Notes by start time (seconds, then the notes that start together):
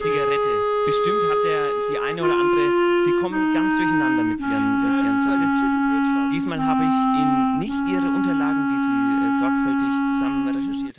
0.00 G#4
2.20 F4
3.28 D#4
4.38 C#4
6.54 C4
7.66 C#4